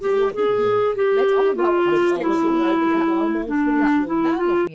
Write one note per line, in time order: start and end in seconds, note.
0.00 0.31 G4
0.33 0.95 G#4
0.95 1.55 G4
1.55 2.18 F4
2.20 3.45 E4
3.45 4.06 D4
4.06 4.36 E4
4.36 4.67 F4